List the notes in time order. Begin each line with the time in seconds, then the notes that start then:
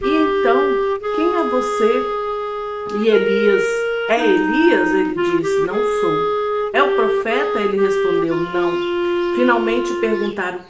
0.01 G4
1.00 G#4
3.10 A#4
4.17 D#4
5.14 F4
5.41 G4
5.69 G#4
6.72 G4
7.26 G#4
7.74 G4
8.28 F4